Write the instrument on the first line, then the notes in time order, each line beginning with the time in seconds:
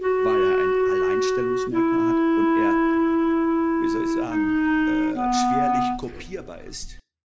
clarinet
0.00 F#4
1.71 E4
4.27 D#4
5.13 B3